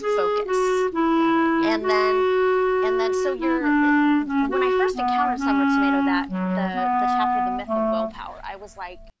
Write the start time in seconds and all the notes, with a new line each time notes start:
0.00 G#4
0.45 F#4
0.92 E4
1.80 F#4
3.37 E4
3.59 D4
4.25 C#4
4.48 F#4
4.93 B3
5.36 C#4
6.27 F#3
6.73 B3
7.65 A3